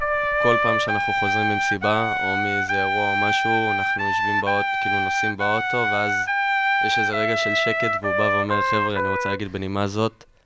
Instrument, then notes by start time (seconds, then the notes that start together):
trumpet
0.00 D5
0.87 G5
1.81 F#5
2.68 G5
3.98 A5
4.46 G5
5.39 F#5
6.26 G5
7.12 E5
8.03 D5
8.49 C5
8.95 B4